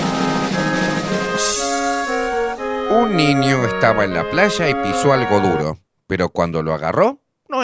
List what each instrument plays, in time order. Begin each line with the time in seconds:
0.00 bassoon G#3, clarinet C4, oboe D#4, flute G#4
0.51 bassoon C4, clarinet D#4, oboe G#4, flute D#5
1.03 bassoon G#3, clarinet G#4, oboe C5
1.54 bassoon C#4, oboe C#5, flute F5
2.05 bassoon C4, clarinet A#4, flute F#5
2.30 bassoon A#3
2.57 bassoon C4, clarinet G#4, oboe D#5, flute G#5
2.83 flute F#5
3.07 bassoon C#4, flute F5
3.33 oboe C#5
3.55 bassoon F#3, clarinet A#4, flute D#5
4.10 bassoon G#3, clarinet G#4, oboe C5
4.61 bassoon C#4, oboe C#5, flute F5
4.88 bassoon C4
5.12 bassoon A#3, clarinet A#4, flute F#5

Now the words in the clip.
Un niño estaba en la playa y pisó algo duro, pero cuando lo agarró, no